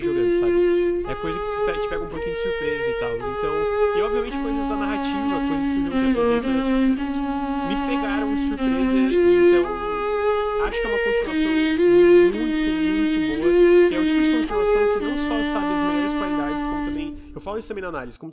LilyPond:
\new Staff \with { instrumentName = "viola" } { \time 4/4 \tempo 4 = 112 f'2 gis'2 | ais'2 gis'2 | cis'2. c'8 ais8 | c'4 cis'2. |
c'4 f'4 gis'2 | ais'4 dis'4 f'4 dis'4~ | dis'4 f'4 dis'4 gis'4 | d'1 | }